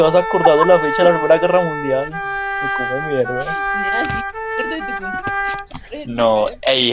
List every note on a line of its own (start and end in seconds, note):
0.00 2.11 A4
2.11 3.22 G4
3.23 3.44 F#4
3.44 4.33 G4
4.33 4.77 A4
4.78 5.00 G4
5.01 5.22 F#4
5.22 5.66 G4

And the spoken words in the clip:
vas a acordar de la fecha de la Primera Guerra Mundial. Me come mierda. Sí, de tu cumpleaños. No, ey,